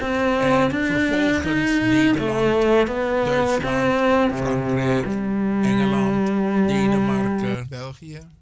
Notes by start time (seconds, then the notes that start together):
0.00 C4
0.70 D4
1.43 D#4
2.18 A3
2.87 B3
3.63 C4
4.30 C3
5.05 G3